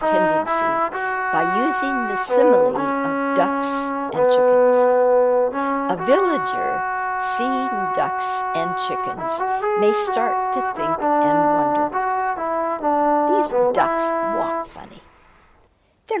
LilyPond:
\new Staff \with { instrumentName = "trombone" } { \time 4/4 \tempo 4 = 131 dis'4 e'4 fis'2~ | fis'4 b4 cis'2~ | cis'4 b2. | cis'4 fis'2.~ |
fis'1 | e'8 fis'8 gis'4 fis'4. e'8 | d'2 fis'4 e'4 | d'4. b8 e'2 | }